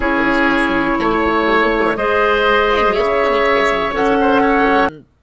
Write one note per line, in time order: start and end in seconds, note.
0.00 0.98 C#4
0.00 1.97 E4
0.00 0.98 G#4
0.00 1.96 C#5
0.99 1.97 A3
0.99 1.97 C#5
1.96 2.95 G#3
1.96 3.92 G#4
1.96 2.94 C5
1.96 2.94 D#5
2.94 3.92 C#3
2.94 4.17 C#5
2.94 3.92 E5
3.92 4.89 C#4
3.92 4.89 A4
3.92 4.89 F#5
4.20 4.41 C5
4.41 4.89 C#5